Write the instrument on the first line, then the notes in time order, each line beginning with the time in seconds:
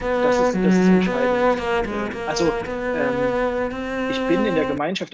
cello
0.00 B3
0.53 F#3
1.05 B3
1.58 A#3
1.85 G#3
2.12 A#3
2.65 B3
3.71 C4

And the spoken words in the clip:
das ist, das ist entscheidend. Ähm, also ähm, ich bin in der Gemeinschaft